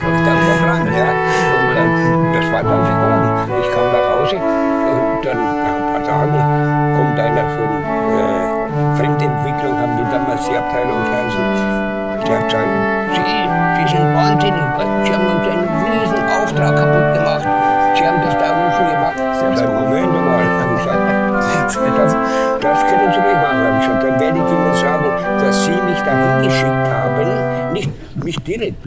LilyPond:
<<
  \new Staff \with { instrumentName = "flute" } { \time 4/4 \tempo 4 = 69 b'2. a'4 | d''4 e''4 fis''2~ | fis''4 e''4 fis''2~ | fis''4 e''2 fis''4~ |
fis''4 e''2 d''4 | g''4 f''4 e''4 d''4~ | d''4 c''4 g''8 f''8 e''4 | d''2 e''2 | }
  \new Staff \with { instrumentName = "oboe" } { \time 4/4 gis'4 a'4. gis'8 e'4 | b'4 a'2.~ | a'1 | b'2 a'4. g'8 |
a'8 fis'8 b'4 a'8 g'8 fis'4 | g'2. a'4 | g'8 f'8 e'4 g'2 | a'4 g'2. | }
  \new Staff \with { instrumentName = "saxophone" } { \time 4/4 e'4 fis'4 e'4 cis'4 | fis'4 e'4 d'2~ | d'4 cis'4 d'2~ | d'2 cis'4 d'4~ |
d'2 cis'4 a4 | d'2 c'2 | b4 c'4 d'4 c'4~ | c'4 b4 c'4 b4 | }
  \new Staff \with { instrumentName = "double bass" } { \time 4/4 e4. dis8 e4 a,4 | b4 cis'4 d'4 d4~ | d4 a4 d4 d'8 cis'8 | b8 a8 g4 a8 g8 fis8 e8 |
d4 g4 a4 d4 | b2 c'4 f4 | g4 a4 b4 c'4 | f4 g4 c2 | }
>>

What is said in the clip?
dann verbrannt. Ja? Und äh, das war dann behoben. Ich kam nach Hause und dann nach ein paar Tagen kommt einer von äh, Fremdentwicklung, haben die damals die Abteilung geheißen. Der hat gesagt, Sie, Sie sind wahnsinnig. Sie haben uns einen riesen Auftrag kaputt gemacht. Sie haben das da unten gemacht. Sie Sag, behoben. Moment mal, habe ich gesagt. das, das können Sie ruhig machen, habe ich gesagt. Dann werde ich Ihnen sagen, dass Sie mich dahin geschickt haben, nicht mich direkt.